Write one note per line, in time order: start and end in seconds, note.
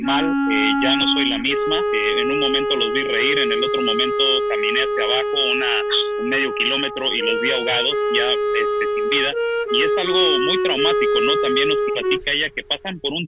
0.00 1.43 C#4
1.47 7.18 G#4
7.18 7.88 A#4
7.88 9.31 G#4
9.31 9.65 A#4
9.65 10.01 G#4
10.03 10.74 F#4
10.74 11.99 G#4
11.99 12.17 F#4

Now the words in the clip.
mal, eh, ya no soy la misma. Eh, en un momento los vi reír, en el otro momento caminé hacia abajo una, un medio kilómetro y los vi ahogados, ya este, sin vida. Y es algo muy traumático, ¿no? También nos platica ella que pasan por un